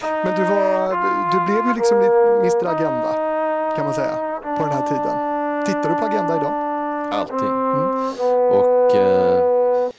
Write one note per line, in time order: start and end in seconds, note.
0.02 0.90 D#4
0.90 1.77 F4
1.77 2.65 A#3
2.65 4.41 D#4
4.42 7.28 D4
7.30 8.15 C4
8.15 9.91 B3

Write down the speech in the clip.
Men du, var, du blev ju liksom Mr Agenda kan man säga på den här tiden. Tittar du på Agenda idag? Alltid. Mm. Och eh,